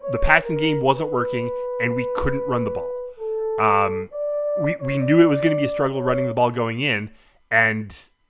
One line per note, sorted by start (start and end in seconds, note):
0.00 0.43 C#5
0.43 0.88 A#4
0.90 3.17 B4
3.17 4.08 A4
4.11 4.79 D5
4.79 5.00 C#5
5.00 5.91 D5
5.92 6.37 C#5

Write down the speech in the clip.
the passing game wasn't working, and we couldn't run the ball. Um, we we knew it was going to be a struggle running the ball going in, and